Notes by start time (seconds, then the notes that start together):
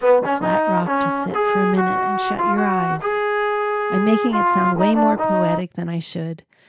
0.01 B3
0.25 C#4
0.41 D#4
0.86 C#4
1.34 G#4
1.76 F#4
2.38 F4
2.57 F#4
3.01 G#4
4.32 F4
4.78 D#4
4.95 D4
5.18 D#4